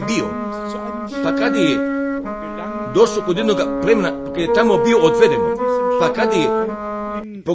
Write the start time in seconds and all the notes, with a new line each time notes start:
0.00 G#3
1.10 C#4
2.24 G#3
3.33 C#3
4.45 A#3
5.56 B3
6.15 A3
6.66 G#3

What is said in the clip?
bio, pa kada je došao kod jednog plemena, kada je tamo bio odveden, pa kada je po